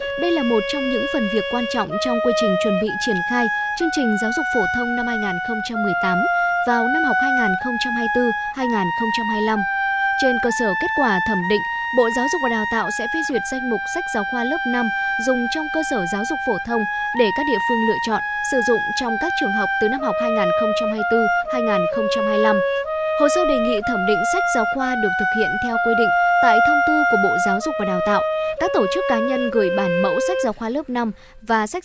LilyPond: \new Staff \with { instrumentName = "clarinet" } { \time 4/4 \tempo 4 = 63 cis''2 dis''4 gis''4 | fis''2 f''4 fis''4 | gis''4 ais''4 g''4 a''4 | ais''4. gis''8 g''2~ |
g''4. gis''8 ais''4 gis''4 | g''4 dis''4 f''8 dis''8 cis''4 | dis''4 f''4 fis''4 f''4~ | f''4 dis''4 cis''4 c''4 | }